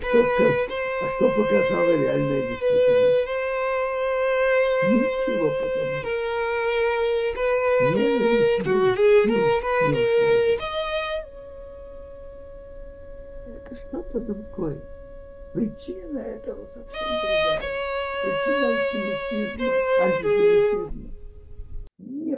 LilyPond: \new Staff \with { instrumentName = "violin" } { \time 4/4 \tempo 4 = 92 b'4 c''2. | b'4 c''2.~ | c''4~ c''16 ais'2 b'8.~ | b'16 ais'4 fis'8 gis'8 ais'8 b'8 ais'8.~ |
ais'16 dis''4 cis''2~ cis''8.~ | cis''1~ | cis''2 dis''4 cis''4~ | cis''2 c''4 gis'4 | }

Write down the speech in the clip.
что, сказ... а что показала реальная действительность? Ничего подобного. Ненависть не, не, не ушла из этого. Это что-то другое. Причина этого совсем другая. Причина антисемитизма, антисемитизма не